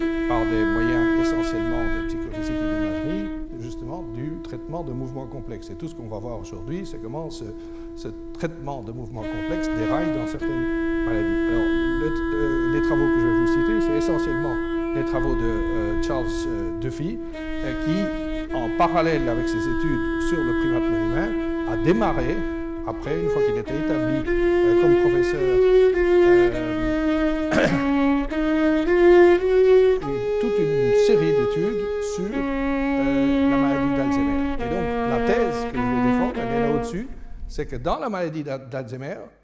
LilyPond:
\new Staff \with { instrumentName = "viola" } { \time 4/4 \tempo 4 = 52 e'2 dis'4 e'4~ | e'1 | dis'4 e'2.~ | e'2. dis'4 |
e'1 | gis'8 dis'8 f'4 fis'8 f'8 dis'4 | cis'8 dis'8 f'8 fis'8 gis'2 | cis'2 ais4 b8 ais8 | }